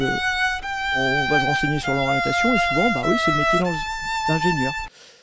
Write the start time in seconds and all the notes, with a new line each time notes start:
0.00 F#5
0.62 G5
1.83 F5
3.02 E5
3.64 A5